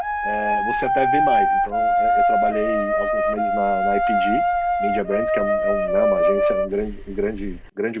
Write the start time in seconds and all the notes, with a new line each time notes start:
0.00 G#5
0.84 G5
1.70 F5
2.51 D#5
3.36 F5
5.03 D#5
5.86 D5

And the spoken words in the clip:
é, você até vê mais. Então, é, eu trabalhei alguns meses na, na IPG, Media Brands, que é, um, é um, né, uma agência, um grande, um grande, grande